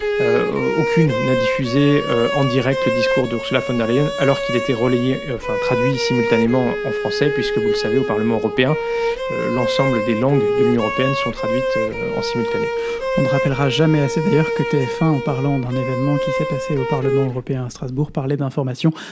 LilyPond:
\new Staff \with { instrumentName = "violin" } { \time 4/4 \tempo 4 = 111 gis'4 ais'4 c''4 cis''4~ | cis''4 c''4 cis''2~ | cis''2 b'4 ais'4 | gis'1 |
ais'4 c''2 gis'4 | cis''4 c''4 ais'2 | c''4 ais'2.~ | ais'4 c''2 ais'8 gis'8 | }